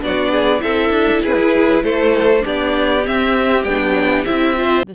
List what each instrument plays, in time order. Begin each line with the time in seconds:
0.00 cello B3, viola D4, violin F#4 D5
0.30 violin G#4
0.59 cello C4, viola E4, violin A4 E5
0.90 cello D4
1.23 cello E4, violin G#4 B4
1.83 cello A3, violin A4 C5
2.40 cello B3, viola D4, violin G4
2.46 violin D5
3.05 viola C4, cello C4, violin E5
3.63 cello B3, viola D4, violin G5
4.24 cello C4, viola E4, violin E5
4.56 viola F4, violin C5